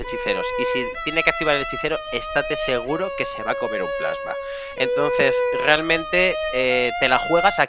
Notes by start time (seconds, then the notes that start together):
0.03 B4
0.94 E5
1.90 D#5
2.88 C#5
4.76 B4
5.71 D#5
6.67 F5